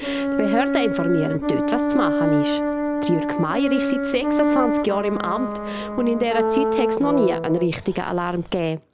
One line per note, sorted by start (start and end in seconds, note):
0.00 1.40 C#4
1.40 3.48 D4
3.48 4.18 C#4
4.21 4.86 D4
4.86 6.26 G#3
6.28 6.98 A3
6.99 7.69 E3